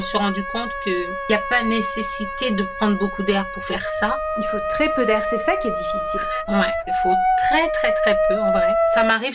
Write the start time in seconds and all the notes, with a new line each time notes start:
0.00 C#5
3.81 D#5
6.45 E5
6.83 F#5
7.60 D#5
8.34 E5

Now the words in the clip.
suis rendu compte qu'il n'y a pas nécessité de prendre beaucoup d'air pour faire ça. Il faut très peu d'air, c'est ça qui est difficile. Ouais, il faut très très très peu en vrai. Ça m'arrive